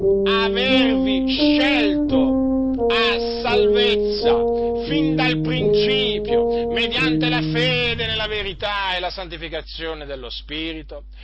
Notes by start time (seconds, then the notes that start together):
0.00 G3
0.67 C4
1.38 D4
2.10 C4
2.77 A#3
3.48 G#3
4.21 A#3
4.86 D#3
5.59 G#3
6.27 A#3
6.97 D#3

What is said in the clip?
avervi scelto a salvezza fin dal principio, mediante la fede nella verità e la santificazione dello Spirito?